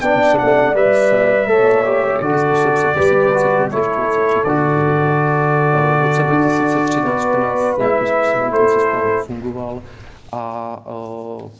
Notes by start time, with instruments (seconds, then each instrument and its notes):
0.00 tuba B3, trombone D4, horn D5, trumpet G5
0.38 tuba A3, trumpet F#5
0.73 tuba G3, trombone B4, trumpet E5
1.46 tuba A3, trombone A4, horn C#5
1.85 trombone G4
2.20 tuba D3, trombone F#4, horn A4, trumpet D5
2.95 tuba G3, trombone G4, horn B4
3.34 trombone F#4
3.71 tuba A3, trombone E4, horn A4, trumpet C#5
4.43 tuba D3, trombone F#4, trumpet D5
6.29 tuba D4
7.03 tuba B3, horn B4
7.78 tuba G#3, trombone E4, trumpet E5
8.50 tuba A3, horn A4, trumpet C5